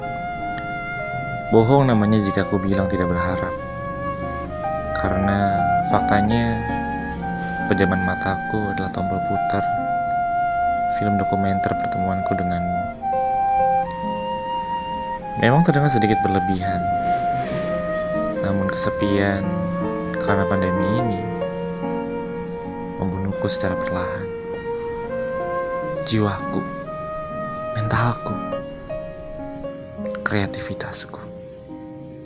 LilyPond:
\new Staff \with { instrumentName = "flute" } { \time 4/4 \tempo 4 = 67 f''2 cis''4 c''4 | cis''4 dis''4 f''8 fis''8 gis''4 | g''2 f''2~ | f''2~ f''8 g''4 ais''8~ |
ais''4 gis''8 g''4 f''4 dis''8~ | dis''8 c''4 cis''4 c''4 ais'8~ | ais'2 c''4 ais'4 | c''4 cis''4 dis''2 | }